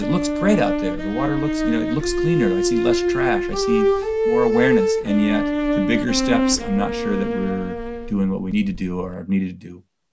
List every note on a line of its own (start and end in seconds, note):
0.00 0.97 D4
0.97 1.99 D#4
2.00 3.52 F4
3.52 4.02 G4
4.02 5.03 A4
5.07 6.06 D4
6.06 6.57 C4
6.58 8.11 A#3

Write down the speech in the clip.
It looks great out there. The water looks, you know, it looks cleaner. I see less trash. I see more awareness, and yet the bigger steps, I'm not sure that we're doing what we need to do or have needed to do.